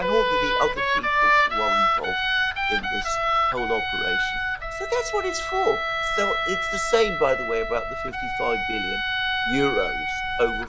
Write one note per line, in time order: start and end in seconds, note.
0.00 0.76 B4
0.76 1.01 C#5
1.02 1.50 D5
1.50 2.01 E5
2.03 2.54 F#5
2.55 2.81 G5
2.82 3.04 F#5
3.04 3.55 E5
3.56 4.58 F#5
4.60 8.12 E5
8.12 10.66 F#5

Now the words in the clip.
and all the other people who are involved in this whole operation. So that's what it's for. So it's the same, by the way, about the 55 billion euros over